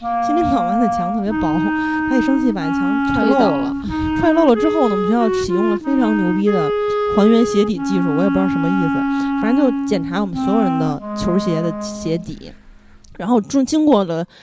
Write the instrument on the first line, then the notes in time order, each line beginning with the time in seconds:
clarinet
0.00 A#3
1.26 D#4
2.55 C#4
3.85 D#4
4.51 G#4
5.16 F#4
5.46 F4
5.80 D#4
6.43 G#4
7.72 C#4
10.31 C4
10.95 G#3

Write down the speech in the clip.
心灵港湾的墙特别薄，他一生气把墙踹漏了，踹漏了之后呢，我们学校启用了非常牛逼的还原鞋底技术。我也不知道什么意思，反正就检查我们所有人的球鞋的鞋底，然后经经过了